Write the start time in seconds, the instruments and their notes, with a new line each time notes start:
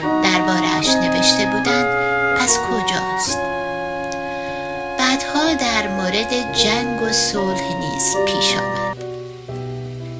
0.00 tuba D#4, trombone F#4, horn D#5, trumpet A#5
0.85 tuba C4, trombone D#4, trumpet G#5
1.63 tuba C#4, trombone G#4, horn C#5, trumpet F5
2.46 tuba A#3, trombone F#4, trumpet A#5
2.65 tuba F#3
3.26 tuba C#4, trombone F4, trumpet G#5
6.55 tuba A#3
7.32 tuba C#4, trumpet A#5
8.12 tuba G3, horn D5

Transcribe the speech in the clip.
دربارهاش نوشته بودند پس کجاست؟ بعدها در مورد جنگ و صلح نیز پیش آمد.